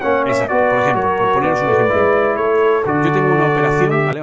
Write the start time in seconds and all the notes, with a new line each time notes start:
0.00 A#3 C#4 C#5 F#5
0.28 E5
0.47 B3 F#4 B4 D5
0.94 F#3 A#4 C#5
1.41 B3 B4 D5
1.66 A3
1.89 G#3 E4
2.36 A3 A4 C#5
2.85 D3 F#4 D5
3.90 G4 E5